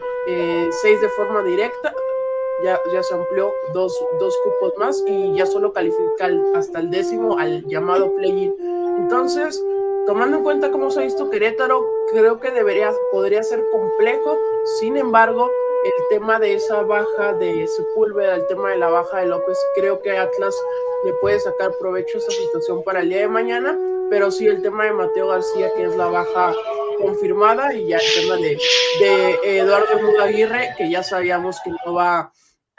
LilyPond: \new Staff \with { instrumentName = "horn" } { \time 4/4 \tempo 4 = 63 b'2 c''2 | b'4 g'4 a'8 g'8 f'4 | g'4 f'4 g'2 | a'4 b'4 a'2 |
b'4 a'2 cis''8 b'8 | cis''4 b'2 ais'4 | fis'2 a'2 | gis'4 a'4 b'4 a'4 | }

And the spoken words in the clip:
eh, seis de forma directa, ya, ya se amplió dos, dos cupos más y ya solo califica hasta el décimo al llamado play-in. Entonces, tomando en cuenta cómo se ha visto Querétaro, creo que debería, podría ser complejo. Sin embargo, el tema de esa baja de Sepúlveda, el tema de la baja de López, creo que Atlas le puede sacar provecho a esa situación para el día de mañana, pero sí el tema de Mateo García, que es la baja confirmada, y ya el tema de, de Eduardo Mudo Aguirre, que ya sabíamos que no va